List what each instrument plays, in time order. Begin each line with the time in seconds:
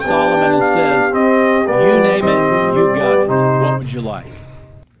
0.00 tuba B3, horn G4, trumpet G5
0.06 trombone D4
0.60 trumpet F5
1.11 trombone C4, tuba C4, trumpet D#5
1.66 tuba G3, trombone B3, trumpet D5
1.92 tuba F3
2.19 tuba D#3, trombone C4, trumpet D#5
2.50 tuba F3
2.74 tuba G3, trumpet D5
3.01 trombone B3
3.26 tuba C3, trombone D#4, trumpet C5